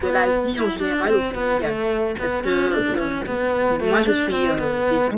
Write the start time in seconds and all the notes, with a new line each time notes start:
0.01 B3
0.56 E4
0.79 D4
1.07 C4
1.34 B3
1.61 A3
2.18 B3
2.44 C#4
2.71 D4
2.98 C#4
3.26 B3
3.80 A3
4.06 D4
4.30 C4
4.58 B3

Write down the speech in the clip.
la vie en général au Sénégal? Parce que euh, moi, je suis des mhm.